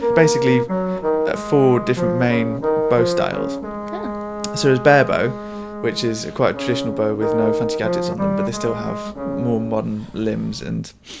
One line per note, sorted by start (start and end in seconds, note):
0.00 0.65 A#3
0.68 1.00 F#3
1.01 1.32 D#3
1.32 1.95 G#3
1.95 2.27 F3
2.27 2.59 C#3
2.61 2.93 D#3
2.96 3.28 F3
3.30 3.61 C#3
3.61 6.52 G#3
6.52 7.17 C#3
7.19 7.82 D#3
7.82 8.15 F3
8.17 8.50 G3
8.51 9.14 G#3
9.14 9.79 C#3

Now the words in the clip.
Basically, uh, four different main bow styles. Oh. So there's bare bow, which is a quite a traditional bow with no fancy gadgets on them, but they still have more modern limbs and